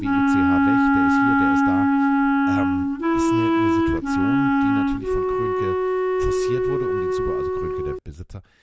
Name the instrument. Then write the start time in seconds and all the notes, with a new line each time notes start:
clarinet
0.00 C#4
2.99 E4
4.00 C#4
5.00 F#4